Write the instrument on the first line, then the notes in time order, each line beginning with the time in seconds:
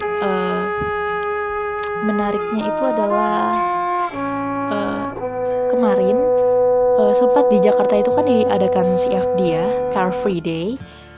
trombone
0.00 G#4
2.59 D#4
3.09 F4
4.11 C#4
5.19 B3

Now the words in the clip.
uh, menariknya itu adalah uh, kemarin uh, sempat di Jakarta itu kan diadakan CFD ya Car Free Day.